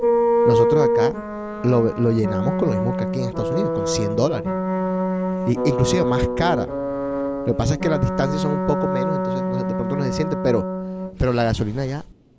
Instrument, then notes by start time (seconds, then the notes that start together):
bassoon
0.00 A#3
1.11 G#3
2.21 F#3
3.32 E3
4.43 F#3
5.53 B2
6.66 C#3
7.79 F#3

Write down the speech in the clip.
Nosotros acá lo, lo llenamos con lo mismo que aquí en Estados Unidos, con 100 dólares. Y, inclusive más cara. Lo que pasa es que las distancias son un poco menos, entonces de pronto no se siente, pero, pero la gasolina ya